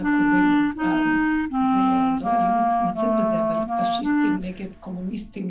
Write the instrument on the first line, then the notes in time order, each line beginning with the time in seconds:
clarinet
0.00 D4
0.75 D#4
1.49 C4
2.21 A#3
2.93 A3
3.66 A#3
4.01 D4